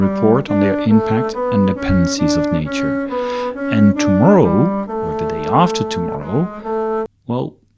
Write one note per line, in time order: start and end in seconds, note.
0.00 0.43 G3
0.47 0.88 D4
0.88 1.32 A3
1.33 1.75 B3
1.75 2.17 C#4
2.17 2.61 D4
2.64 3.08 C#4
3.08 3.53 B3
3.54 3.94 C#4
3.94 4.39 D4
4.43 4.86 G3
4.86 6.19 A3
6.19 6.63 G#3
6.63 7.06 A3